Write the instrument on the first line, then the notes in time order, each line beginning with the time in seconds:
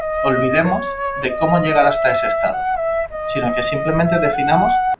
flute
0.00 D#5
0.63 C#5
1.27 D#5
1.89 E5
2.51 F#5
2.76 E5
3.10 D#5
4.04 E5
4.32 F#5